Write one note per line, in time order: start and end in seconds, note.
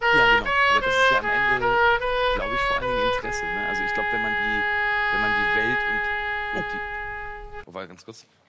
0.01 0.41 A#4
0.44 0.81 C#5
0.81 1.21 C5
1.22 1.60 G#4
1.60 2.00 A#4
2.00 2.40 B4
2.40 2.81 C#5
2.81 3.21 B4
3.22 7.64 G#4